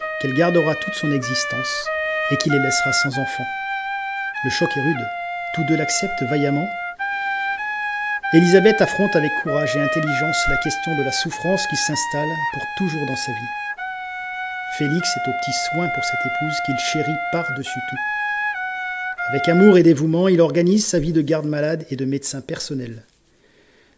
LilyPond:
\new Staff \with { instrumentName = "trumpet" } { \time 4/4 \tempo 4 = 97 dis''2 d''4 dis''4 | f''4 g''2 gis''4 | f''2.~ f''16 g''8.~ | g''16 gis''4 g''4 gis''4 dis''8.~ |
dis''16 f''4 g''4 gis''4 ais''8.~ | ais''16 gis''2 fis''4.~ fis''16~ | fis''16 f''2.~ f''8.~ | f''8 fis''8 gis''4 fis''4 f''4 | }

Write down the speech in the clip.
qu'elle gardera toute son existence et qui les laissera sans enfant. Le choc est rude. Tous deux l'acceptent vaillamment. Élisabeth affronte avec courage et intelligence la question de la souffrance qui s'installe pour toujours dans sa vie. Félix est au petit soin pour cette épouse qu'il chérit par-dessus tout. Avec amour et dévouement, il organise sa vie de garde-malade et de médecin personnel.